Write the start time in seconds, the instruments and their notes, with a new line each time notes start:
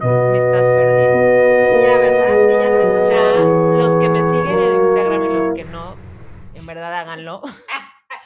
0.00 tuba B2, trombone B3, horn F#4, trumpet D#5
1.12 tuba B3
1.71 tuba A#3
2.24 tuba G#3, horn G#4
2.80 tuba F#3
3.34 tuba E3, trumpet C#5
4.47 tuba F#3, trombone A#3, horn F#4
5.05 horn E4